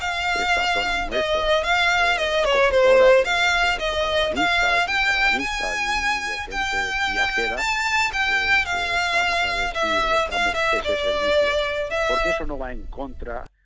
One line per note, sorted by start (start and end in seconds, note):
0.00 1.08 F5
1.11 1.63 D#5
1.63 2.17 F5
2.17 2.44 D#5
2.44 2.70 C#5
2.70 3.24 C5
3.24 3.78 F5
3.79 4.33 D#5
4.36 4.87 F5
4.87 5.38 G5
5.38 6.46 G#5
6.51 7.57 G5
7.57 8.11 A5
8.13 8.65 G5
8.65 9.73 F5
9.74 10.28 E5
10.31 10.54 F5
10.54 10.81 E5
10.84 11.90 D5
11.90 12.44 E5